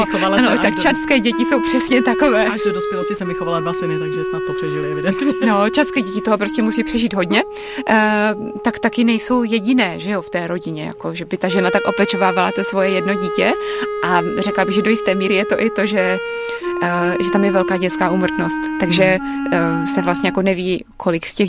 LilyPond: \new Staff \with { instrumentName = "clarinet" } { \time 4/4 \tempo 4 = 94 dis'2 e'4 fis'4 | gis'4 fis'2.~ | fis'2 dis'4 gis'4~ | gis'1~ |
gis'2 ais'2 | gis'1~ | gis'4 ais'4 f'2 | dis'2 cis'2 | }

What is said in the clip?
vychovala ano, jsem tak čadské do... děti jsou přesně takové. Až do dospělosti jsem vychovala dva syny, takže snad to přežili evidentně. No, čadské děti toho prostě musí přežít hodně. Uh, tak taky nejsou jediné, že jo, v té rodině, jako že by ta žena tak opečovávala to svoje jedno dítě a řekla bych, že do jisté míry je to i to, že že tam je velká dětská úmrtnost, takže uh, se vlastně jako neví, kolik z těch